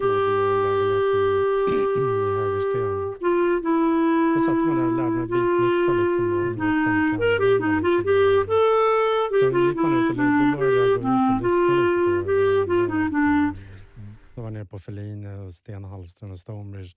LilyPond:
\new Staff \with { instrumentName = "clarinet" } { \time 4/4 \tempo 4 = 142 g'1~ | g'2.~ g'8 f'8~ | f'8 e'2.~ e'8~ | e'8 f'2. dis'8~ |
dis'4 ais'8 g'8 dis'8 f'8 g'4 | a'2 g'8 f'8 e'4 | d'4 g'4 c'4 f'4~ | f'4 g'4 f'8 dis'8 d'4 | }